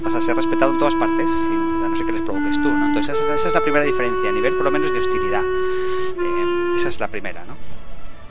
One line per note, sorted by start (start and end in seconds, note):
0.00 2.30 E4
2.30 3.07 D4
3.09 3.83 A4
3.83 6.14 F#4
6.15 6.92 F4